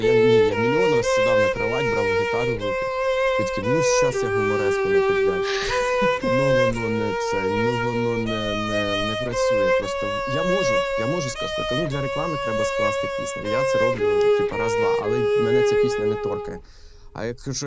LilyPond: \new Staff \with { instrumentName = "violin" } { \time 4/4 \tempo 4 = 116 a'4 ais'4 c''4 ais'4~ | ais'4 c''2 b'4 | g'2. b'4 | c''4 ais'2. |
dis''2 c''4 cis''4~ | cis''2 dis''4 cis''4~ | cis''2 c''4 gis'4 | ais'4 gis'2. | }